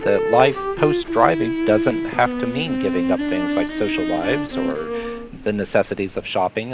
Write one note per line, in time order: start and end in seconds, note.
0.00 0.53 A4
0.54 0.77 G4
0.77 1.04 F4
1.07 2.12 E4
2.12 2.65 B3
2.66 3.17 C4
3.17 3.69 D4
3.69 4.21 D#4
4.21 4.48 D4
4.50 4.75 C4
4.75 5.28 A#3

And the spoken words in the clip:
that life post driving doesn't have to mean giving up things like social lives or the necessities of shopping